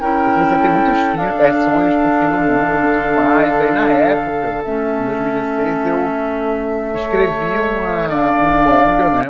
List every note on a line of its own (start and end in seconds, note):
0.00 1.16 C#4
0.00 1.16 E4
0.00 0.58 A#4
0.00 1.16 G5
0.59 6.93 A4
1.16 4.62 D4
1.16 2.32 D4
1.16 4.62 F5
2.32 4.63 D3
4.63 8.09 A3
4.63 6.95 C#4
4.63 8.09 E5
6.93 9.23 A4
6.93 8.08 C#5
8.08 9.23 D4
8.08 9.23 D5
8.08 9.23 F5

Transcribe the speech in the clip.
Eu comecei a ter muitos é, sonhos com o fim do mundo e tudo mais. E aí, na época, em 2016, eu escrevi uma, um longa, né?